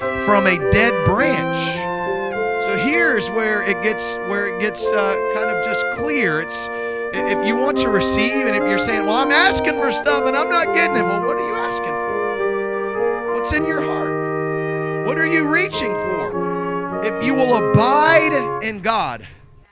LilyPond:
<<
  \new Staff \with { instrumentName = "trumpet" } { \time 4/4 \tempo 4 = 103 e''4 d''4 g''4 a''4 | f''4 d''2.~ | d''16 c''4 f''4 d''4.~ d''16~ | d''4~ d''16 dis''4. f''8 g''8.~ |
g''4~ g''16 f''2 d''8.~ | d''2.~ d''16 dis''8.~ | dis''2. c''4 | cis''4 dis''2 cis''4 | }
  \new Staff \with { instrumentName = "horn" } { \time 4/4 c''4 b'4 c''2~ | c''4 ais'2.~ | ais'16 c''2 ais'4.~ ais'16~ | ais'16 g'2 c''4 ais'8.~ |
ais'4~ ais'16 c''8 ais'8 a'4 ais'8.~ | ais'1~ | ais'2. gis'4~ | gis'4 ais'4 gis'2 | }
  \new Staff \with { instrumentName = "trombone" } { \time 4/4 g'2 c'4 f'4~ | f'1~ | f'1~ | f'16 d'4 c'4 gis'4 g'8 f'16~ |
f'16 dis'8 d'8 c'4 f'4.~ f'16~ | f'4~ f'16 g'4 gis'8 f'8 g'8.~ | g'2. dis'4 | cis'2 c'4 f'4 | }
  \new Staff \with { instrumentName = "tuba" } { \time 4/4 c'4 g4 e4 f8 g8 | a4 ais2.~ | ais16 a2 ais4.~ ais16~ | ais16 b4 c'4. d'8 dis'8 d'16~ |
d'16 c'8 ais8 a4 g8 f8 ais8.~ | ais8. gis8 g4 ais4 dis8.~ | dis2. gis8 fis8 | f4 fis8 dis8 gis4 cis4 | }
>>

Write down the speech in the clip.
from a dead branch. So here's where it gets where it gets uh, kind of just clear. It's if you want to receive and if you're saying, well, I'm asking for stuff and I'm not getting it, well, what are you asking for? What's in your heart? What are you reaching for? If you will abide in God,